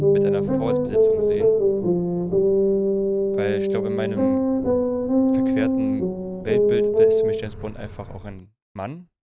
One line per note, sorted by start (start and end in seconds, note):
0.00 0.46 G3
0.47 0.65 C4
0.65 0.88 B3
0.92 1.15 A3
1.15 1.38 G#3
1.39 1.59 A3
1.59 1.82 G3
1.83 2.29 F3
2.31 4.15 G3
4.16 4.62 C4
4.64 5.08 B3
5.08 5.99 C4
5.99 6.45 F#3
6.48 6.93 G#3
6.93 7.40 A3